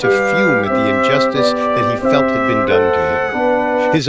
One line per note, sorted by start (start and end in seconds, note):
0.00 0.68 G3
0.00 2.69 G4
0.00 0.67 B4
0.00 0.65 F5
0.65 1.33 C4
0.65 1.34 C5
0.65 1.32 E5
1.33 2.00 B3
1.33 2.01 D5
1.33 2.02 D5
2.01 2.68 C4
2.01 3.33 C5
2.01 2.67 E5
2.67 3.33 A3
2.67 3.32 A4
2.67 4.00 F#5
3.32 3.99 B3
3.32 3.99 D4
3.32 4.00 B4